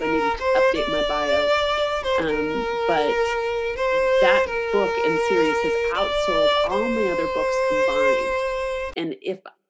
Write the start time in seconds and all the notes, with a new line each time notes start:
0.00 A#4
0.39 C5
0.74 D5
2.03 C5
2.28 A#4
3.76 C5
4.46 A#4
5.95 D5
6.70 C5